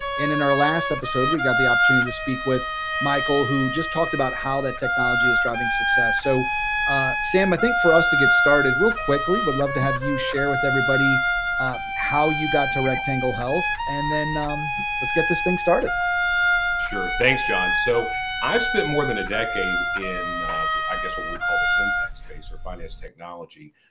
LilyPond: \new Staff \with { instrumentName = "oboe" } { \time 4/4 \tempo 4 = 87 cis''4. dis''8 f''4 dis''4~ | dis''2. f''4 | g''4 gis''2 f''4~ | f''4 dis''4 cis''8 c''8 f''4~ |
f''4 g''2~ g''8 gis''8 | ais''4 gis''2 f''4~ | f''8 fis''8 gis''4 fis''2 | f''4 dis''2 f''4 | }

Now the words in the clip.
And in our last episode, we got the opportunity to speak with Michael, who just talked about how that technology is driving success. So, uh, Sam, I think for us to get started real quickly, would love to have you share with everybody uh, how you got to Rectangle Health, and then um, let's get this thing started. Sure. Thanks, John. So I've spent more than a decade in, uh, I guess, what we call the fintech space or finance technology.